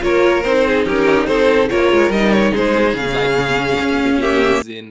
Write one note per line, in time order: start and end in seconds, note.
0.00 0.44 A#3
0.00 0.42 F4
0.00 0.66 A#4
0.00 0.43 C#5
0.43 0.85 C4
0.43 1.69 D#4
0.43 0.85 C5
0.66 0.85 G#4
0.85 1.27 C#4
0.85 1.27 G4
0.85 1.26 A#4
1.26 1.69 C4
1.26 1.69 A4
1.26 1.68 C5
1.69 1.92 A#3
1.69 2.11 F4
1.69 2.51 A#4
1.69 2.11 C#5
1.92 2.09 G#3
2.09 2.51 G3
2.09 2.98 D#4
2.09 2.32 D#5
2.32 2.53 C#5
2.51 2.93 G#3
2.51 4.19 G#4
2.51 2.96 C5
2.93 3.77 C#3
2.93 4.21 C#4
2.93 4.21 F5
3.80 4.62 C#4
4.20 4.62 A#3
4.20 4.62 G4
4.20 4.62 E5